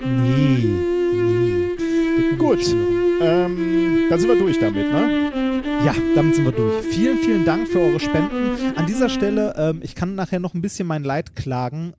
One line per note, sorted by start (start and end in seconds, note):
0.00 0.58 C4
0.58 1.77 F4
1.78 2.37 E4
2.37 3.56 F4
3.56 4.15 E4
4.15 4.44 F4
4.47 4.73 E4
4.73 5.31 D4
5.31 5.61 C4
5.64 5.93 D4
5.93 6.52 E4
6.53 6.82 A3
6.83 7.69 E4
7.69 7.98 F4
8.00 8.30 D4
8.30 8.58 B3
8.58 8.73 C4
8.75 8.90 D4
8.91 9.50 C4